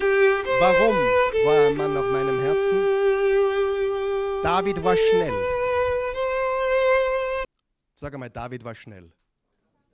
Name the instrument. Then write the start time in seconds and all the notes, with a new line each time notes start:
violin
0.00 G4
0.45 C5
0.88 B4
1.32 A4
1.76 G4
4.82 A4
5.27 B4
6.14 C5